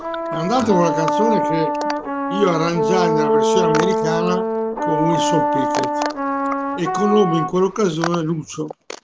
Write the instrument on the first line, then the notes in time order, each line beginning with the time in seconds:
trombone
0.00 E4
0.67 D4
2.05 C#4
2.72 A3
4.78 D4
6.14 C#4
6.84 F#4